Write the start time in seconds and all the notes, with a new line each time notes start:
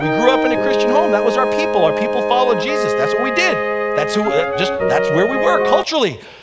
0.00 D#4 A#4 G5
0.52 G#3 C5 G#5
2.66 G#4 D#5
4.23 C#4 C#5 F5
4.52 F#5
4.78 F#3 A#4 D#5
5.31 G#3 G#4 C5
5.58 F#4